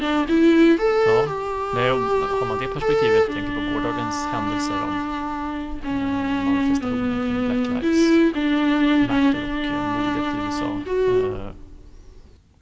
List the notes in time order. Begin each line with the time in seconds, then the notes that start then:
0.00 D4
0.28 E4
0.78 A4
1.26 G4
2.80 A4
3.28 D4
5.84 C#4
6.80 B3
7.82 E4
8.35 D4
9.08 C#4
9.33 D4
10.85 F#4